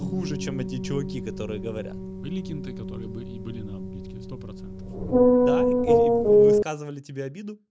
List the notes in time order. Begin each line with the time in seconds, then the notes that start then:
0.00 F#3
5.11 B3
5.86 A#3
6.23 G#3